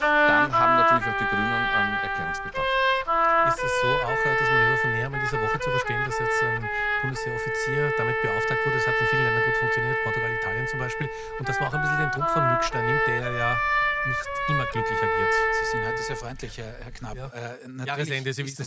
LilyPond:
\new Staff \with { instrumentName = "oboe" } { \time 4/4 \tempo 4 = 118 d'4 e'4 g'2~ | g'4 c''4 e'4 b'4 | a'2 gis'8 a'8 b'8 gis'8 | a'4 gis'4 a'2~ |
a'1~ | a'2~ a'8 g'8 fis'4 | e'4 a'4 d''2 | cis''4 a'2. | }